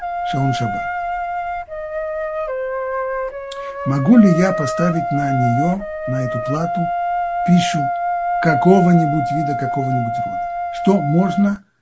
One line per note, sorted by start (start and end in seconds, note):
0.00 1.64 F5
1.67 2.47 D#5
2.47 3.30 C5
3.31 4.11 C#5
4.11 4.92 D#5
4.92 5.75 F5
5.77 6.56 D#5
6.56 11.50 F5